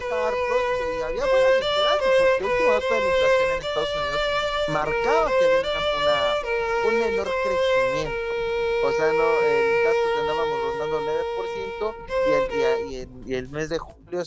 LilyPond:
\new Staff \with { instrumentName = "violin" } { \time 4/4 \tempo 4 = 149 b'2. c''4 | d''4 c''4 b'4 c''4~ | c''4 d''2. | ais'4 c''4 d''2 |
ais'2 c''2 | ais'1~ | ais'1~ | ais'2 c''4 ais'4 | }